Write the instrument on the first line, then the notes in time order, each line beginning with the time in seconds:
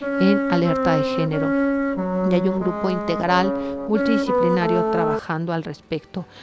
bassoon
0.00 C#4
0.63 C4
1.31 C#4
1.96 F#3
2.59 G#3
3.23 C#3
3.93 C#4
4.25 B3
4.59 A3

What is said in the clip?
en alerta de género y hay un grupo integral multidisciplinario trabajando al respecto.